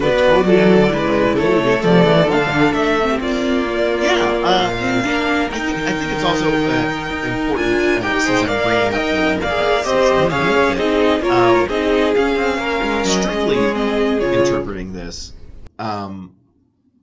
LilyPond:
<<
  \new Staff \with { instrumentName = "violin" } { \time 4/4 \tempo 4 = 131 d''2. cis''4 | d''4 f''4 e''4 d''4~ | d''2 f''2 | g''1~ |
g''8 gis''4 g''4 f''4 g''8~ | g''8 f''4 dis''4 f''4 dis''8~ | dis''8 cis''4 dis''4 f''4.~ | f''8 dis''4 cis''8 dis''4 cis''4 | }
  \new Staff \with { instrumentName = "violin" } { \time 4/4 b'4 a'4 b'4 a'4~ | a'2~ a'8. g'16 f'4~ | f'2. ais'4~ | ais'1~ |
ais'2 c''8 d''4 dis''8~ | dis''8 d''4 c''4 cis''4 gis'8~ | gis'8 ais'4 gis'2 ais'8~ | ais'4 gis'2. | }
  \new Staff \with { instrumentName = "viola" } { \time 4/4 fis'2 e'2 | a4 d'4. c'4. | ais2~ ais8 c'8 d'4 | dis'1~ |
dis'8 f'4 g'8 gis'8 ais'4.~ | ais'8. gis'8. g'4 gis'4 dis'8~ | dis'8 f'4 dis'4 cis'4.~ | cis'2 c'4 f'4 | }
  \new Staff \with { instrumentName = "cello" } { \time 4/4 b4 fis4 gis4 a4 | f8 e8 d4 a4 ais4~ | ais2 ais,4 ais4 | dis'8 dis2. dis'8~ |
dis'8 d'4 dis'4 ais4 dis'8~ | dis'8 ais4 c'4 cis'4 c'8~ | c'8 ais4 c'4 cis'8 c'8 ais8 | gis8 fis8 gis2 cis4 | }
>>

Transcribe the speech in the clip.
would totally undermine my ability to love that person. Yeah, uh, and I think I think it's also uh, important uh, since I'm bringing up the lending practices a, Mhm. a bit. Um, strictly interpreting this, um,